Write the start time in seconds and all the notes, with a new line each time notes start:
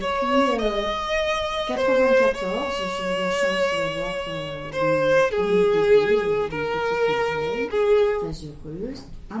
0.00 C#5
0.58 D#5
1.76 C5
2.34 C#5
4.72 C5
5.31 G#4
6.50 A#4
7.70 G#4